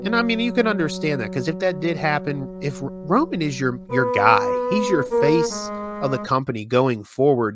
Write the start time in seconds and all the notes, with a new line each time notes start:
0.00 F#3
3.88 B3
5.10 A#3
5.49 G#3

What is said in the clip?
And I mean, you can understand that because if that did happen, if Roman is your your guy, he's your face of the company going forward.